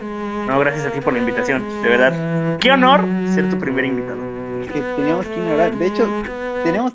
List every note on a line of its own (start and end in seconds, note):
0.00 0.51 G#3
0.51 1.02 A#3
1.02 1.54 B3
1.56 2.07 G#3
2.07 2.59 E3
2.61 3.62 F#3
3.62 4.66 B2
4.70 5.22 B3
5.23 5.72 A3
5.72 6.25 G#3
6.27 6.79 B3